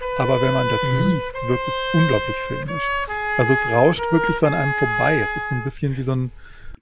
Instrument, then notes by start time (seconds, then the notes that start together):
oboe
0.00 B4
1.33 C5
2.67 C#5
3.07 G#4
3.97 A#4
4.42 G#4